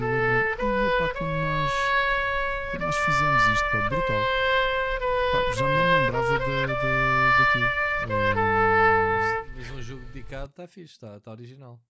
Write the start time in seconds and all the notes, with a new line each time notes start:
0.00 A4
0.58 B4
1.14 C#5
2.79 D5
3.90 C5
5.00 B4
5.56 C5
6.13 A#4
6.39 C5
6.67 D5
8.09 C5
8.35 A4